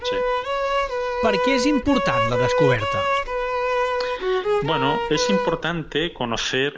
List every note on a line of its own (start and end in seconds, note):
0.00 0.44 B4
0.44 0.89 C#5
0.89 1.82 B4
1.87 2.31 C#5
2.31 2.78 B4
2.79 3.25 C#5
3.26 4.19 B4
4.21 4.43 F#4
4.43 4.65 G#4
4.65 5.11 A#4
5.13 5.59 B4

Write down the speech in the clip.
Sí. Per què és important la descoberta? Bueno, es importante conocer